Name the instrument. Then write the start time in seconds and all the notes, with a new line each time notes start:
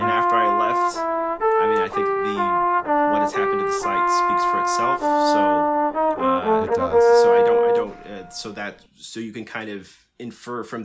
trombone
0.00 F4
0.94 E4
1.40 A4
1.93 G4
2.36 F4
2.84 D4
3.33 G4
3.82 F4
5.00 D4
5.93 D#4
6.19 C4
6.43 A3
6.67 A#3
6.77 C4
6.91 A#3